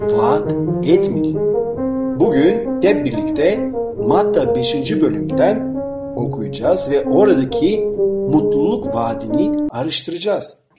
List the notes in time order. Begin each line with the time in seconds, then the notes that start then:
0.00 G#3
0.45 D#3
0.66 F3
0.89 G3
1.10 D#3
1.34 G#3
1.53 A#3
1.76 C4
2.21 A#3
2.65 C4
2.85 D4
3.12 D#4
3.34 C#4
3.53 C4
3.73 A#3
3.97 G#3
4.44 A#3
4.85 D#3
5.29 C4
5.74 C#4
6.18 C#3
6.64 C#4
7.03 C4
7.50 A#3
7.70 G#3
7.96 G3
8.37 G#3
8.83 C#4
9.29 D4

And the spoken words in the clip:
vaat etmedi. Bugün hep birlikte Matta 5. bölümden okuyacağız ve oradaki mutluluk vaadini araştıracağız.